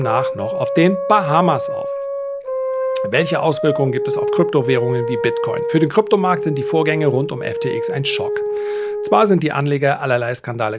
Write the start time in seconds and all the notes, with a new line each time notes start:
0.00 C5
0.35 C#5
2.44 C5
3.11 C#5
3.49 D#5
3.84 G#4
4.53 A#4
5.93 G#4
7.34 A#4
8.00 G#4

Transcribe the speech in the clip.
nach noch auf den Bahamas auf. Welche Auswirkungen gibt es auf Kryptowährungen wie Bitcoin? Für den Kryptomarkt sind die Vorgänge rund um FTX ein Schock. Zwar sind die Anleger allerlei Skandale